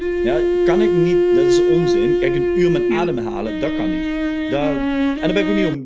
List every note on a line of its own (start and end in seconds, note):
0.00 3.45 F4
3.45 4.59 D#4
4.59 5.16 C#4
5.16 5.74 D#4